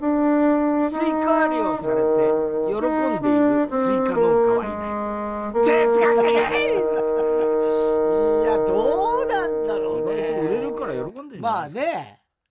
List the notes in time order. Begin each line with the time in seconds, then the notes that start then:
0.00 D4
0.91 D#4
1.81 D#3
2.80 D#4
3.21 D4
3.70 C4
4.14 A#3
4.61 G#3
5.53 A#3
6.47 D#3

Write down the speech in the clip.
スイカ割りをされて喜んでいるスイカ農家はいない哲学的いやどうなんだろうね。意外と売れるから喜んでるまあね。